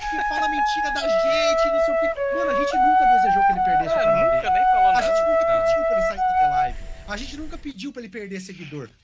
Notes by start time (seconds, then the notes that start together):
0.00 G#5
1.00 E5
2.15 C#5
2.71 F#5
3.25 G5
3.55 F#5
3.85 E5
4.43 F#5
5.00 E5
6.14 F#5